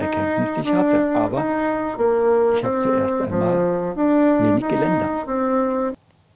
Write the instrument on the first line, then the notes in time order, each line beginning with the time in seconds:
bassoon
0.00 D#4
0.64 D4
1.35 D#4
1.97 A#3
2.61 C4
3.30 F3
3.95 D4
4.60 D#4
5.26 C4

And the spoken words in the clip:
Erkenntnis, die ich hatte. Aber ich habe zuerst einmal wenig Geländer.